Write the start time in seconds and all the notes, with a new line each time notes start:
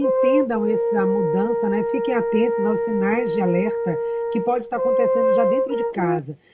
0.00 C5
0.51 A#4
4.75 C5
5.69 A#4
5.96 F4